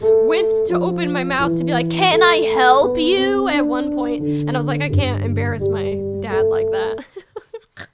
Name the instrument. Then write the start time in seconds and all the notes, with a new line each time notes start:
tuba
0.00 A3
0.69 F3
1.39 E3
2.11 A3
2.81 B3
3.16 C4
3.50 D4
4.19 D3
4.90 G2
5.59 G3
6.30 A3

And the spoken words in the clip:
went to open my mouth to be like, Can I help you? at one point, And I was like, I can't embarrass my dad like that.